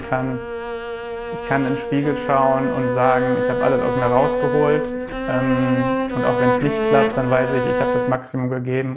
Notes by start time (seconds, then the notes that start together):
0.00 A#3
2.02 B3
5.11 C4
6.10 B3
6.63 A3
7.10 B3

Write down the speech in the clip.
kann, ich kann in den Spiegel schauen und sagen, ich habe alles aus mir rausgeholt. Ähm, und auch wenn es nicht klappt, dann weiß ich, ich habe das Maximum gegeben